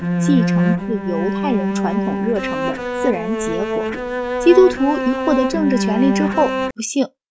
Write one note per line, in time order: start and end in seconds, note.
0.00 0.78 F3
0.78 2.36 G3
2.36 2.75 C4
2.76 3.14 B3
3.14 3.93 A3
3.94 4.73 B3
4.75 5.52 C4
5.52 6.31 G3
6.32 6.71 C4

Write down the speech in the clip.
继承自犹太人传统热诚的自然结果。基督徒于获得政治权利之后，不幸。